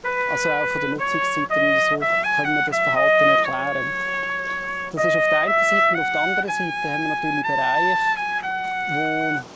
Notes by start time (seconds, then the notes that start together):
0.03 B4
0.98 C#5
1.49 D#5
2.00 E5
2.23 G#5
2.44 F#5
2.71 E5
2.95 D#5
3.44 C#5
4.97 D#5
5.46 E5
5.94 F#5
6.47 G#5
7.44 A5
8.16 G#5
8.43 F#5